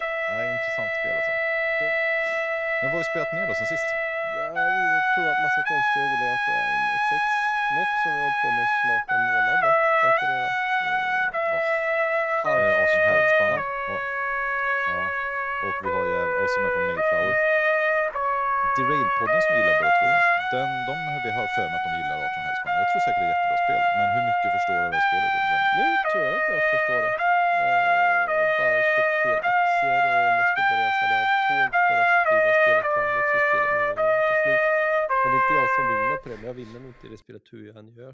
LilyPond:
\new Staff \with { instrumentName = "trumpet" } { \time 4/4 \tempo 4 = 53 e''1 | fis''4 gis''2. | fis''8 e''8 fis''4 e''4 dis''4 | cis''2 b'4 dis''4 |
cis''4 dis''8 f''8 fis''2 | f''2 g''4 dis''4 | f''4 dis''4 f''4 g''4 | f''8 dis''8 d''4 dis''4 c''4 | }